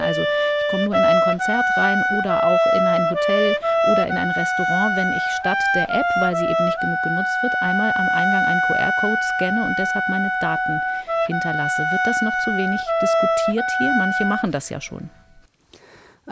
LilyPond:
\new Staff \with { instrumentName = "clarinet" } { \time 4/4 \tempo 4 = 133 d''2 e''4 fis''4~ | fis''4 e''2 d''4 | e''4 fis''2. | g''4 f''4 e''4 fis''4~ |
fis''1~ | fis''1~ | fis''8 e''8 fis''2.~ | fis''8 e''4. fis''2 | }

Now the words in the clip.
Also ich komme nur in ein Konzert rein oder auch in ein Hotel oder in ein Restaurant, wenn ich statt der App, weil sie eben nicht genug genutzt wird, einmal am Eingang einen QR-Code scanne und deshalb meine Daten hinterlasse hinterlasse. Wird das noch zu wenig diskutiert hier? Manche machen das ja schon.